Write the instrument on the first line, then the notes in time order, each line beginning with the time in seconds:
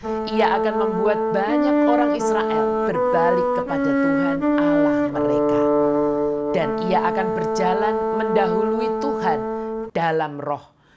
bassoon
0.03 A3
1.46 D4
2.18 A3
2.92 B3
3.66 C#4
4.39 D4
5.12 D3
6.59 A3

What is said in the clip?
Ia akan membuat banyak orang Israel berbalik kepada Tuhan Allah mereka dan ia akan berjalan mendahului Tuhan dalam roh,